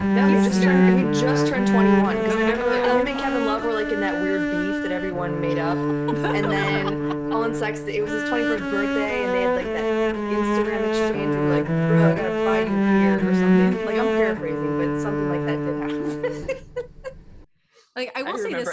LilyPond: \new Staff \with { instrumentName = "cello" } { \time 4/4 \tempo 4 = 117 g4 fis4 d4 g4 | a4 b4 cis'4 d'4~ | d'2 d2~ | d2.~ d8. d'16~ |
d'8. cis'4 b4 a4 gis16~ | gis8. a4 d4 e4 a16~ | a8. g4 fis4 a4~ a16 | d1 | }